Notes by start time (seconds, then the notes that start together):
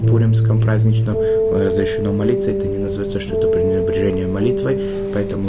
0.00 A2
1.11 A3
2.19 G3
3.28 A3
4.36 G3